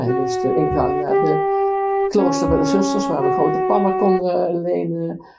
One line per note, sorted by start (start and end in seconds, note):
0.00 1.05 F#4
1.05 2.10 G4
2.11 3.16 C#4
3.16 4.21 F#4